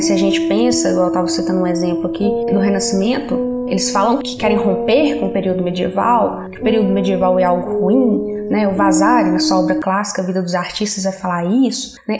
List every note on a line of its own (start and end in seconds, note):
0.00 2.18 E4
2.21 3.29 A#3
3.29 4.38 B3
4.41 5.47 A#3
5.47 6.57 F#3
6.61 7.64 B3
7.64 8.73 G#3
8.77 9.82 D#4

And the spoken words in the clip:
Se a gente pensa, igual eu estava citando um exemplo aqui, do Renascimento, eles falam que querem romper com o período medieval, que o período medieval é algo ruim, né? O Vasari, na sua obra clássica, A Vida dos Artistas, vai falar isso, né?